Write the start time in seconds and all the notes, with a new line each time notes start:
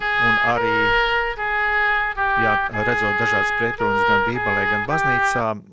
0.00 G#4
0.55 A#4
1.36 G#4
2.15 G4
2.72 G#4
3.78 A#4
4.33 G#4
4.89 G4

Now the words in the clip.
un arī jā, redzot dažādas pretrunas gan Bībelē, gan baznīcā,